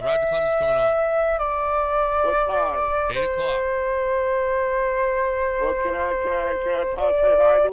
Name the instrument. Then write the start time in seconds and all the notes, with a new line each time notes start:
flute
0.00 E5
1.38 D5
3.14 C5
6.99 D5